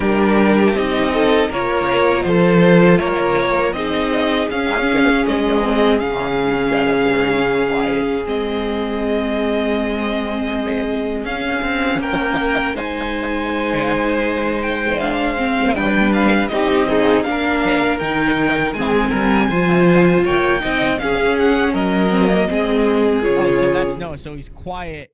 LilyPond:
<<
  \new Staff \with { instrumentName = "violin" } { \time 4/4 \tempo 4 = 80 ais'4 dis''4 cis''4 c''4 | cis''4 dis''4 f''4 dis''4 | f''2. dis''4~ | dis''2. f''4 |
g''4 gis''2~ gis''8 g''8 | f''4 g''8 f''8 dis''4 f''4 | g''4 gis''2 g''4 | f''8 fis''8 dis''2 cis''4 | }
  \new Staff \with { instrumentName = "violin" } { \time 4/4 g'4. a'8 ais'4 a'4 | ais'4 gis'2.~ | gis'1~ | gis'1 |
ais'4 c''2.~ | c''4 b'4 g'8 dis'8 ais'4~ | ais'4 gis'8 ais'8 c''4 cis''8 dis''8 | gis'4 ais'4 gis'2 | }
  \new Staff \with { instrumentName = "viola" } { \time 4/4 d'4 dis'4 f'2~ | f'4 dis'4 cis'4. c'8 | cis'2. c'4~ | c'2. cis'4~ |
cis'4 dis'2. | d'8 c'8 d'4 dis'8 gis'8 d'4 | dis'4 c'4 f'4. dis'8 | cis'4. c'16 ais16 c'4 f'4 | }
  \new Staff \with { instrumentName = "cello" } { \time 4/4 g4 c'4 ais4 f4 | ais4 c'4 cis'4 gis4 | cis2. gis4~ | gis2. cis'8 c'8 |
ais4 gis2.~ | gis4 g4 c'4 ais4 | dis4 gis8 g8 f4 ais8 c'8 | cis'4 fis4 gis4 cis4 | }
>>